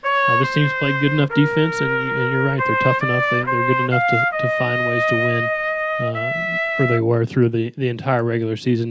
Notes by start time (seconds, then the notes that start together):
0.03 C#5
0.43 C5
1.30 A#4
2.58 C5
3.00 D5
3.46 C5
3.91 F5
4.31 D#5
6.14 E5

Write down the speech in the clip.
uh, this team's played good enough defense, and you, and you're right, they're tough enough. They they're good enough to to find ways to win, uh, or they were through the the entire regular season.